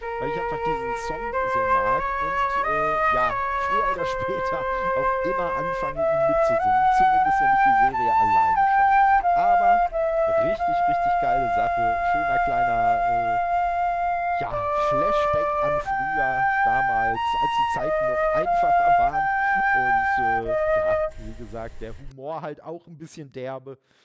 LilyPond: \new Staff \with { instrumentName = "flute" } { \time 4/4 \tempo 4 = 91 ais'2 c''4 cis''4 | dis''4 cis''4 c''2~ | c''4 e''4 fis''4 g''4 | a''4 g''4 f''4 e''4 |
f''1~ | f''2 d''2 | g''2 ais''4 dis''4 | f''4 g''2 dis''4 | }